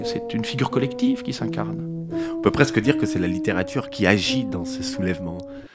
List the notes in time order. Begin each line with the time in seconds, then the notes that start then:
0.00 A#3
0.70 B3
1.38 E3
2.11 E4
2.83 D#4
3.53 C#4
4.26 C4
4.92 C#4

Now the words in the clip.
une figure collective qui s'incarne. On peut presque dire que c'est la littérature qui agit dans ce soulèvement.